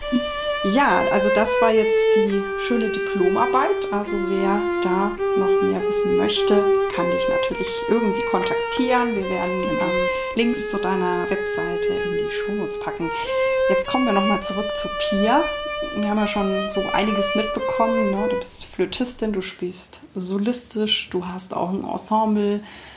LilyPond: \new Staff \with { instrumentName = "violin" } { \time 4/4 \tempo 4 = 104 d''4. c''4 b'8 a'4 | g'2. f'4~ | f'4 g'4 gis'4 g'4 | c''4 ais'2. |
c''2 gis'2~ | gis'2~ gis'8 ais'8 c''4 | cis''4 d''2. | dis''4 d''4. c''4 b'8 | }